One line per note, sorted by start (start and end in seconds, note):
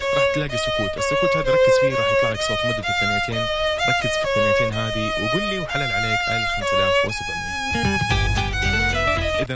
0.00 0.46 C#5
0.49 0.96 D#5
0.97 1.44 C#5
1.44 1.90 C5
1.90 2.34 C#5
2.34 2.81 D#5
2.82 3.29 F5
3.32 3.79 D#5
3.79 4.01 F5
4.01 4.23 D#5
4.23 4.71 C#5
4.72 5.67 D#5
5.69 6.61 F5
6.61 7.08 C#5
7.09 8.50 G#5
8.52 8.94 F#5
8.94 9.18 E5
9.21 9.45 D#5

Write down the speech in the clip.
راح تلاقي سكوت السكوت هذا ركز فيه راح يطلع لك صوت مدته الثانيتين ركز في الثانيتين هذه وقول لي وحلال عليك ال 5700 إذا